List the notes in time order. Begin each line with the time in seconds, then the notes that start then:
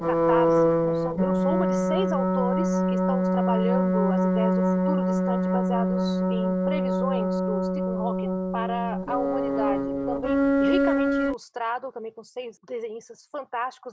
0.00 E3
1.16 F#3
9.06 C#3
10.21 C#4